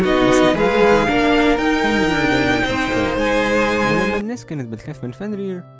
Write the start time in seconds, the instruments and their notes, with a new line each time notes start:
0.00 cello B3, viola D#4, violin F#4 D#5
0.54 cello G#3, viola G#4, violin B4 F5
1.07 cello A#3, viola D4, violin A#4
1.57 cello D#4, viola D#4, violin G5
2.10 cello D4
2.63 cello C4, violin C5
2.92 cello A#3
3.16 cello G#3, violin G#5